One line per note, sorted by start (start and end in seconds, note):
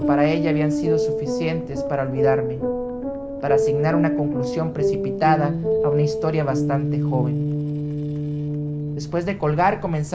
0.00 0.83 D4
0.83 1.25 A3
1.25 1.68 B3
1.74 2.15 C#4
2.15 2.58 A3
2.60 3.02 B3
3.02 3.45 C#4
3.46 3.89 A3
3.89 4.32 D4
4.32 4.76 B3
4.78 5.21 G3
5.21 5.62 E3
5.62 6.47 A3
6.47 9.08 D3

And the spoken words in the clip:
para ella habían sido suficientes para olvidarme, para asignar una conclusión precipitada a una historia bastante joven. Después de colgar comencé